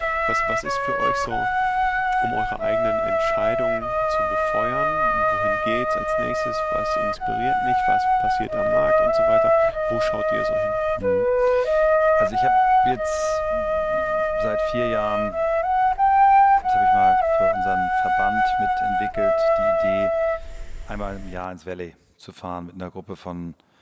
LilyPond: \new Staff \with { instrumentName = "flute" } { \time 4/4 \tempo 4 = 94 e''4 cis''4 fis''2 | e''2 dis''2~ | dis''2.~ dis''16 fis''8.~ | fis''4~ fis''16 dis''4 e''4 dis''8.~ |
dis''4~ dis''16 b'4 dis''4 fis''8.~ | fis''16 dis''2.~ dis''8. | e''8 fis''8 g''4 fis''4 e''8 fis''8~ | fis''2 e''2 | }